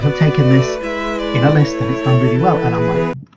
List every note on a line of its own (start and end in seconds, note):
0.00 0.41 B3
0.00 0.79 F#4
0.00 1.97 B4
0.00 0.79 D5
0.41 0.81 A3
0.80 1.56 G#3
0.80 2.96 E4
0.80 1.18 E5
1.18 1.58 D5
1.56 2.35 A3
1.56 2.38 C#5
1.99 2.75 A4
2.37 3.13 E3
2.37 3.13 B4
2.75 3.13 G#4
2.96 3.13 B3